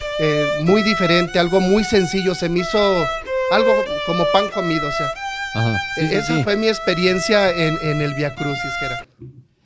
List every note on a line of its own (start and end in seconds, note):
0.00 0.63 D5
0.66 1.27 E5
1.27 2.56 F#5
2.57 3.22 E5
3.26 3.86 C5
3.86 4.50 D5
4.51 5.15 E5
5.15 6.11 G5
6.12 6.45 F5
6.47 8.36 E5
8.36 9.01 F5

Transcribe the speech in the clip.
eh, muy diferente, algo muy sencillo, se me hizo algo como pan comido, o sea. E, esa fue mi experiencia en, en el Via Crucis, que era.